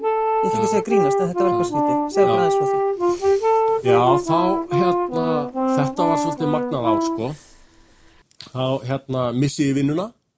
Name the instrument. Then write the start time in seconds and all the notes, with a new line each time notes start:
saxophone
0.00 A4
0.86 G4
1.31 F4
1.69 D4
2.12 G4
2.95 F4
3.19 G4
3.39 A4
3.82 G4
4.01 F4
4.23 E4
4.67 F4
5.08 B3
5.52 C4
5.94 D4
6.37 B3
6.80 E4